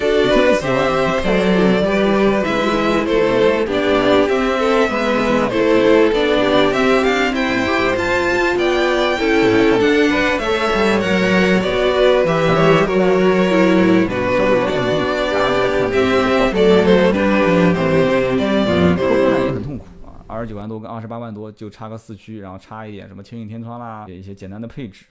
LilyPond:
<<
  \new Staff \with { instrumentName = "violin" } { \time 4/4 \tempo 4 = 98 d''4 e''4 d''2 | e''4 c''4 d''4 e''4~ | e''4 c''4 d''4 e''8 f''8 | g''4 a''4 g''2 |
fis''4 e''4 fis''4 d''4 | e''4 cis''2 b'4 | d''2 e''4 d''8 c''8 | b'4 c''4 d''4 c''4 | }
  \new Staff \with { instrumentName = "violin" } { \time 4/4 a'8 b'8 c''2 b'4~ | b'4 a'4 g'4. a'8 | b'4 a'4. g'4. | c''2 d''4 a'4~ |
a'8 b'8 cis''2~ cis''8 b'8~ | b'8 cis''8 ais'2 fis'4~ | fis'4 g'2 a'4 | g'2~ g'8 f'8 e'4 | }
  \new Staff \with { instrumentName = "viola" } { \time 4/4 fis'4 g'4 a'4 g'4 | e'2 d'4 c'4 | b4 e'4 d'4 c'4~ | c'8 g'8 f'2 e'4 |
d'4 a'4 ais'4 fis'4 | g'4 fis'4 e'4 d'4~ | d'2 c'4 a4 | d'4 c'4. b8 g4 | }
  \new Staff \with { instrumentName = "cello" } { \time 4/4 d'4 c'4 fis4 g4 | gis4 a4 b4 c'4 | gis4 a4 b4 c'8 d'8 | e'4 f'4 b4 cis'4 |
d'4 a8 g8 fis4 b4 | e4 fis2 b,4 | b2 c'4 fis4 | g8 f8 e8 c8 g8 f,8 c4 | }
>>